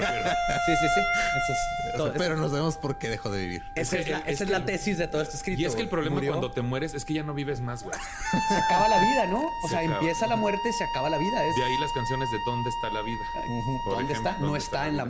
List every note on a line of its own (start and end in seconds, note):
0.00 2.00 F5
2.00 8.24 G5
8.24 9.23 A5
9.23 14.98 A#5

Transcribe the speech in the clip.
Sí, sí, sí. Eso es todo- pero no sabemos por qué dejó de vivir. esa es la, es esa es la tesis de todo este escrito. Y es que el problema Murió, cuando te mueres es que ya no vives más, güey. se acaba la vida, ¿no? O Se sea, acaba. empieza la muerte, se acaba la vida. Es, De ahí las canciones de ¿Dónde está la vida? ¿Dónde está? No ¿dónde está en la vida?